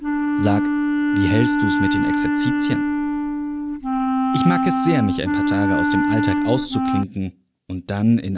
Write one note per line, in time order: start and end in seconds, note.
0.00 3.80 D4
3.80 5.22 C4
5.22 6.66 D4
6.67 7.03 C4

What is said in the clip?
Sag, wie hältst du's mit den Exerzitien? Ich mag es sehr, mich ein paar Tage aus dem Alltag auszuklinken und dann in